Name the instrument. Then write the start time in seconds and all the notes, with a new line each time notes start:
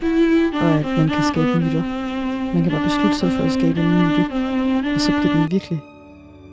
viola
0.01 E4
0.52 D4
0.83 C4
1.08 D4
1.34 B3
1.60 C4
2.69 D4
3.19 C4
3.76 D4
4.30 C4
4.83 D4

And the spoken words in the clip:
Og at man kan skabe myter. Man kan bare beslutte sig for at skabe en myte, og så bliver den virkelig.